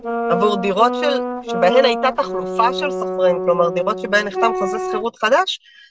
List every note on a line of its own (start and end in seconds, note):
0.00 0.71 A#3
0.74 1.43 B3
1.43 2.14 A#3
2.17 4.31 F#3
4.31 5.02 F#4